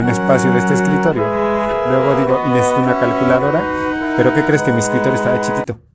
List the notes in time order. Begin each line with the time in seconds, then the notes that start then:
0.00 F#3 C#4 A#4 F#5
1.12 G#3 G#4 B4 E5
1.71 A#3
2.25 B3 F#4 D#5
2.83 C#4 E5
3.40 D#4 F#5
3.97 E4 A#4
4.52 G#3 D#4 B4